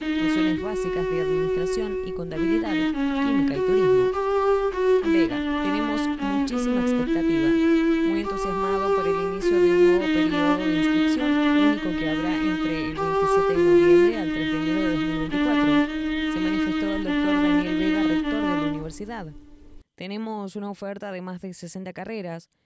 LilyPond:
\new Staff \with { instrumentName = "viola" } { \time 4/4 \tempo 4 = 102 dis'4 fis'2. | e'8 dis'8 cis'4 fis'4 g'4 | fis'8 e'8 d'4. cis'8 b4 | e'2 g'2 |
f'4 dis'8 d'8 dis'4 d'4 | dis'2 g'4 f'4 | dis'2 d'4 dis'4~ | dis'4 d'4 dis'4 d'4 | }